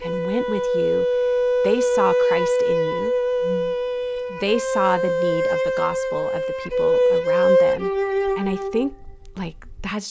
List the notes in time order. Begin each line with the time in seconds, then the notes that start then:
0.00 B4
4.46 C5
6.71 B4
7.24 C5
7.77 G4